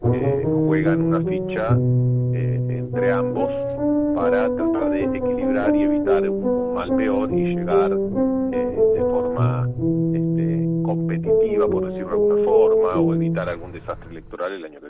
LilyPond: \new Staff \with { instrumentName = "tuba" } { \time 4/4 \tempo 4 = 144 b,8 cis8 dis4 e4 fis4 | b,2. b4 | cis'4 d'4 b4 e'8 d'8 | c'8 b8 c'8 d'4 g4 b8~ |
b8 c'4 f4 g4 c'8~ | c'8 b8 a8 b4 b,4 e8~ | e2. a8 gis8 | fis4 gis4 a4 e4 | }